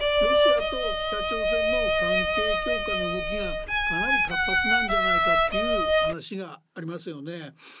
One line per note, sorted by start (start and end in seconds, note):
0.00 0.60 D5
0.60 3.66 D#5
3.68 4.29 G#5
4.30 4.88 F#5
4.88 5.49 E5
5.51 6.13 D#5